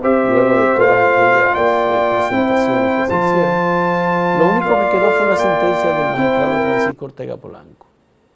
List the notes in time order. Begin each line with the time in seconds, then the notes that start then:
0.00 C4 G4 C5 E5
0.74 A3 F4 F5
1.54 A#3 D5 G5
2.30 C4 E4 C5
3.09 F3 F4 A5
4.61 A#3 D5 F5
4.99 A3
5.35 A#3 G5
6.15 C4 E4 C5
6.55 A#4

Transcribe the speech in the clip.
luego de todas aquellas presentaciones que se hicieron. Lo único que quedó fue una sentencia del magistrado Francisco Ortega Polanco